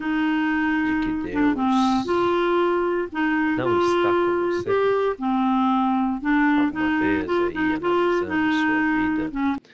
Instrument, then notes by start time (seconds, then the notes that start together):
clarinet
0.00 D#4
1.32 D4
1.54 C4
2.05 F4
3.12 D#4
3.61 F4
4.64 G4
5.18 C4
6.21 D4
6.72 D#4
7.25 F4
7.52 D#4
7.80 F4
8.26 D#4
9.31 C#4